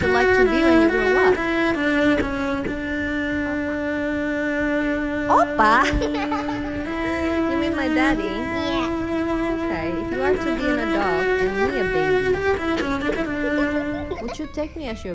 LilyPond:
\new Staff \with { instrumentName = "cello" } { \time 4/4 \tempo 4 = 136 fis'4 e'4 fis'4 e'4 | d'4 cis'4 d'2~ | d'1~ | d'2.~ d'8 e'8~ |
e'4. dis'4 e'4.~ | e'2. fis'8 e'8 | d'8 e'8 fis'4 g'8 fis'4. | g'8 e'8 cis'8 d'16 e'16 d'2 | }